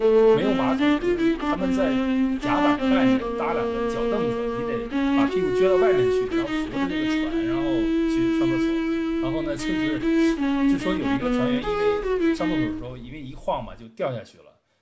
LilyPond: \new Staff \with { instrumentName = "viola" } { \time 4/4 \tempo 4 = 150 a4 c'4 d'8 f'8 e'8 d'8 | c'2 d'4 c'4 | ais1~ | ais16 cis'4 fis'2~ fis'8 e'16~ |
e'16 dis'8 cis'8 dis'4 e'4.~ e'16~ | e'1 | dis'4 e'4 cis'4 dis'8 cis'8 | b4 gis'4 fis'8 e'8 dis'4 | }